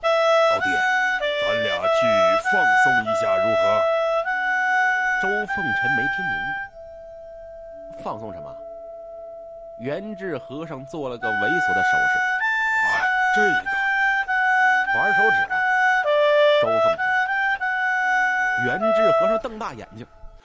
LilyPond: \new Staff \with { instrumentName = "clarinet" } { \time 4/4 \tempo 4 = 99 e''4 fis''4 d''4 e''4 | fis''4 e''2 fis''4~ | fis''4 g''2 e''4~ | e''1~ |
e''2~ e''8 fis''4.~ | fis''8 a''4 fis''4 g''4 fis''8~ | fis''8 g''4 fis''4 d''4 e''8 | fis''8 g''8 fis''2 e''4 | }